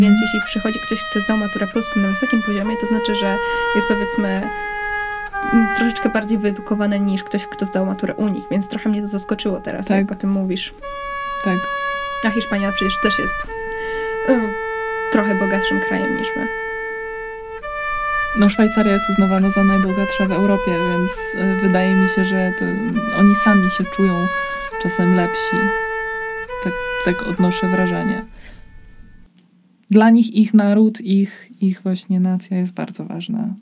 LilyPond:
\new Staff \with { instrumentName = "oboe" } { \time 4/4 \tempo 4 = 68 f''8 dis''4. d''4 ais'4~ | ais'4 gis'4 g'4 gis'4~ | gis'1~ | gis'16 cis''2 d''4 a'8.~ |
a'1 | d''4 e''4 d''8 c''8 b'4 | a'2 d''4 cis''4 | a'2 b'4 a'4 | }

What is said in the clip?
Więc jeśli przychodzi ktoś, kto zdał maturę polską na wysokim poziomie, to znaczy, że jest powiedzmy troszeczkę bardziej wyedukowany niż ktoś, kto zdał maturę u nich. Więc trochę mnie to zaskoczyło teraz, tak. jak o tym mówisz. Tak. A Hiszpania przecież też jest y, trochę bogatszym krajem niż my. No, Szwajcaria jest uznawana za najbogatsza w Europie, więc y, wydaje mi się, że to, oni sami się czują czasem lepsi. Tak, tak odnoszę wrażenie. Dla nich ich naród, ich, ich właśnie nacja jest bardzo ważna.